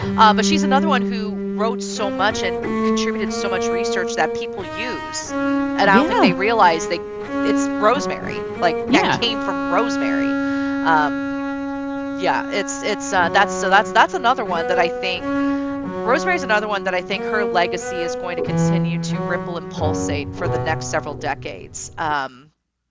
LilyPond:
\new Staff \with { instrumentName = "double bass" } { \time 4/4 \tempo 4 = 91 g2. c'8 ais8 | a4 ais2 dis'4 | cis'4 c'4 gis4 cis'4 | fis8 gis8 ais8 fis8 cis'2~ |
cis'1 | fis2 b4 cis'4 | fis2 ais4 b4 | e4 fis4 fis,4 b,4 | }